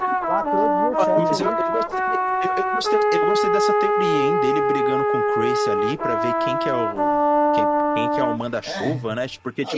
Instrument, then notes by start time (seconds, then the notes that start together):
trombone
0.00 F#4
0.22 E4
0.44 D4
0.91 D#4
1.42 E4
1.91 F#4
2.84 G#4
5.99 E4
6.95 D4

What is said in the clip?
Lacrou 17 Mas eu, eu gostei, eu, eu gostei, eu gostei dessa teoria, hein? Dele brigando com o Chris ali pra ver quem que é o. Quem, quem que é o manda-chuva, né? Porque, tipo.